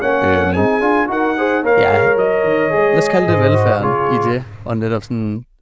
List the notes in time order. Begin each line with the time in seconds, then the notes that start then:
0.00 A#3 C#4 C#5 F#5
0.52 C4 D#4 G#4 G#5
0.80 D4 F4
1.07 D#4 F#4 A#4 F#5
1.37 G#4 C5
1.62 A#3 A#4 C#5 F5
1.90 G#3
2.16 F#3 D#5
2.43 D#3
2.69 G#3 G#4
3.26 G#2 C5
3.52 F#4
3.80 C#3 F4 G#4 C#5